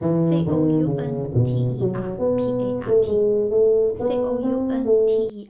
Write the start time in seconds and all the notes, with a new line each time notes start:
0.01 E3
0.46 D#3
0.85 C#3
1.34 B2
1.80 F#3
2.18 B3
2.87 A3
3.06 G#3
3.50 A3
3.99 B3
4.42 C4
4.85 A3